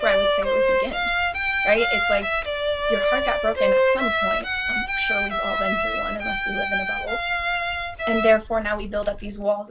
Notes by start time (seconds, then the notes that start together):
0.00 D5
0.43 C5
0.92 F5
1.33 G5
1.77 F5
2.22 E5
2.44 D5
3.55 C5
3.98 E5
4.43 F#5
4.87 G5
5.30 E5
6.19 G5
7.06 F5
7.98 E5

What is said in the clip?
where I would say it would begin, right? It's like your heart got broken at some point. I'm sure we've all been through one, unless we live in a bubble. And therefore, now we build up these walls